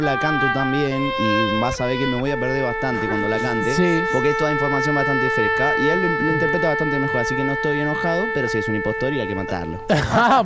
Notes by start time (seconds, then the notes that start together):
0.01 G4
0.90 C5
1.77 B4
2.25 A4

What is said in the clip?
la canto tan bien, y vas a ver que me voy a perder bastante cuando la cante, Sí. porque es toda información bastante fresca, y él lo, lo interpreta bastante mejor, así que no estoy enojado, pero sí es un impostor y hay que matarlo. ah,